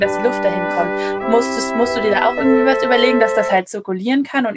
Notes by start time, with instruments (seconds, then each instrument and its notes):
0.00 tuba G3, trombone D4, horn G4, trumpet B4
1.19 tuba C4, trombone E4, trumpet E5
1.82 tuba B3
2.37 tuba A3, trombone A4, horn C5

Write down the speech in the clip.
dass die Luft dahin kommt. Musstest, musst du dir da auch irgendwie was überlegen, dass das halt zirkulieren kann und